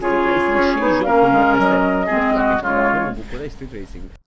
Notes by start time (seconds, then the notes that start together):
0.00 C#3 F4 G#4 C#5
0.53 C#4
0.77 B3 D#4
1.02 A#3 C#4 A#4 F5
1.31 G#3
1.58 F#3 D#5
2.06 G#3 C4 G#4
2.37 F#4
2.59 C#3 G#3 F4 C#5